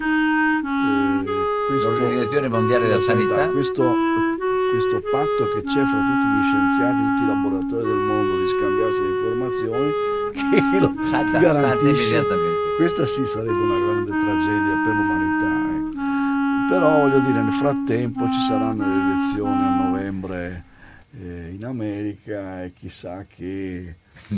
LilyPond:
\new Staff \with { instrumentName = "clarinet" } { \time 4/4 \tempo 4 = 96 dis'4 cis'4 gis'2 | fis'2 e'4 fis'4 | gis'4 cis'2.~ | cis'8 fis'2. gis'8~ |
gis'8 cis'4 dis'4 gis'4.~ | gis'4. f'4 dis'4.~ | dis'4. cis'2~ cis'8~ | cis'4 c'4 cis'4 c'4 | }